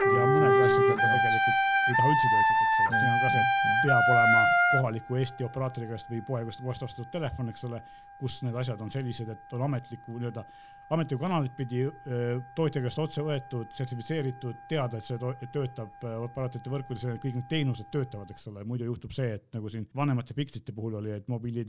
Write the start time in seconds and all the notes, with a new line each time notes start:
0.00 G4
0.97 G5
1.93 A5
2.90 G5
3.87 F5
4.83 G5